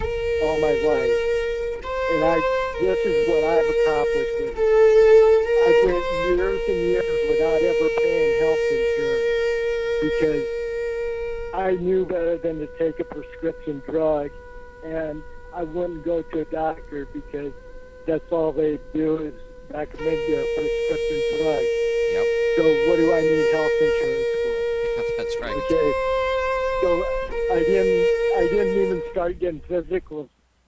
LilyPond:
\new Staff \with { instrumentName = "viola" } { \time 4/4 \tempo 4 = 66 ais'2 c''4 ais'4~ | ais'4 a'4 ais'8 c''8 ais'4~ | ais'1~ | ais'4 b'2.~ |
b'1~ | b'2 ais'2~ | ais'1 | c''2 ais'2 | }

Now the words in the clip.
all my life, and I this is what I've accomplished with it. I went years and years without ever paying health insurance because I knew better than to take a prescription drug, and I wouldn't go to a doctor because that's all they do is recommend you a prescription drug. Yep. So what do I need health insurance for? That's right. Okay. So I didn't I didn't even start getting physical